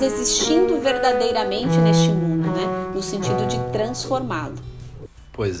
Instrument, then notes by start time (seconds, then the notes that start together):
double bass
0.00 G#3
0.43 A#3
0.83 B3
1.64 E3
2.44 F#3
3.24 B2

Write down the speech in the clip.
existindo verdadeiramente neste mundo, né? No sentido de transformá-lo. Pois